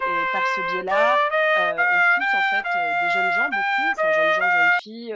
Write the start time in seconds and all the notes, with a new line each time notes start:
0.00 C5
0.90 D5
1.30 D#5
1.77 F5
2.19 G5
2.64 F5
3.51 G5
3.97 D#5
4.40 F5